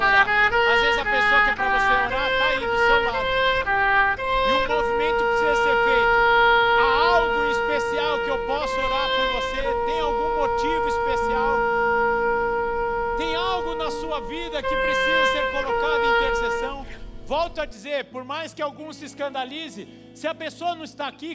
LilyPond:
\new Staff \with { instrumentName = "oboe" } { \time 4/4 \tempo 4 = 115 g'8 gis'8 ais'4 gis'4 g'4 | c''4 ais'4 c''4 g'4 | c''4 ais'2.~ | ais'1~ |
ais'8 c''2 ais'4.~ | ais'1~ | ais'1 | c''2 ais'2 | }